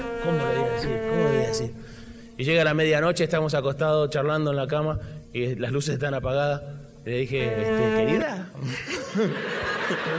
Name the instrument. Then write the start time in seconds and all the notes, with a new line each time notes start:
cello
0.00 A#3
0.84 A3
1.65 A#3
7.39 A3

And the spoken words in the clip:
¿cómo le voy a decir? ¿Cómo le voy a decir? Y llega la medianoche, estamos acostados charlando en la cama y las luces están apagadas. Y le dije, este, querida,